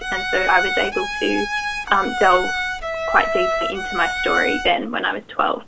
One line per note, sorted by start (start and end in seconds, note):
0.00 0.91 F#5
0.91 1.85 G#5
1.87 2.80 F#5
2.81 3.74 E5
3.74 4.68 F#5